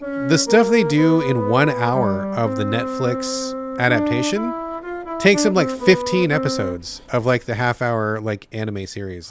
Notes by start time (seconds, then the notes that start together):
0.00 C#4
0.46 A#3
0.95 B3
1.93 G3
2.41 C4
3.86 D4
4.34 E4
4.82 F4
5.04 E4
5.32 D4
5.53 C4
5.78 B3
6.29 C4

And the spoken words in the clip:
the stuff they do in one hour of the Netflix adaptation takes him like 15 episodes of like the half hour like anime series.